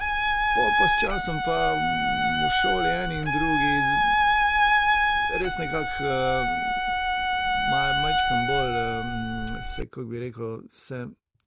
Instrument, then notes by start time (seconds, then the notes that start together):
violin
0.00 G#5
1.10 F#5
3.25 G#5
5.44 F#5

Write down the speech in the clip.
Pol pa s časom pa v šoli eni in drugi, res nekako uh, majčkam bolj um, se, kako bi rekel, se